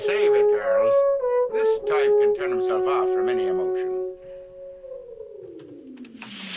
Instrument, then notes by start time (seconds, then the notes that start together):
horn
0.00 G#4
0.60 C#5
1.19 B4
1.50 A4
1.82 G#4
2.37 F#4